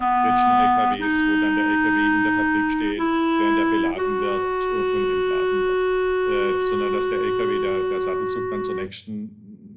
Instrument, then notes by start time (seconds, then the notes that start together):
clarinet
0.00 B3
0.98 D#4
2.96 E4
3.94 F#4